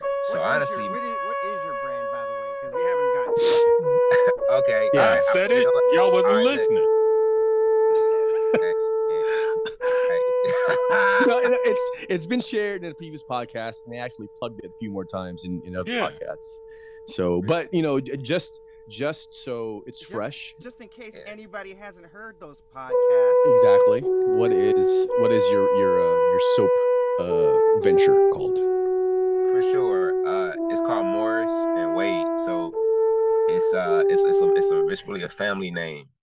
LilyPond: \new Staff \with { instrumentName = "horn" } { \time 4/4 \tempo 4 = 55 cis''2~ cis''8 b'8 ais'8 b'8 | cis''4 b'4 a'2~ | a'4 b'2 a'4~ | a'1~ |
a'1~ | a'4 b'4 fis'4 b'4~ | b'4 a'8 g'8 fis'2 | e'2 a'4 g'4 | }